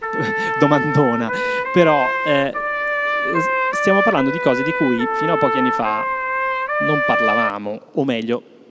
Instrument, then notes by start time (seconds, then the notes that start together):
trumpet
0.01 A4
1.27 B4
1.64 C5
2.53 D5
3.34 C5
3.72 D5
4.16 B4
4.98 A4
5.84 C5
6.67 D5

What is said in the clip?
domandona, però eh, stiamo parlando di cose di cui fino a pochi anni fa non parlavamo, o meglio,